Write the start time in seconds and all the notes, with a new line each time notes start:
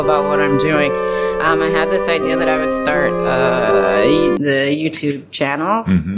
0.00 G3 G4 B4 D5
0.71 F#3 A4 C5
1.45 G3 G4 B4
2.18 C4 C5 D#5
2.91 F3 G#4 D5
3.65 G3 G4 B4
4.03 F4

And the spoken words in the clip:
about what I'm doing. Um, I had this idea that I would start uh, the YouTube channels.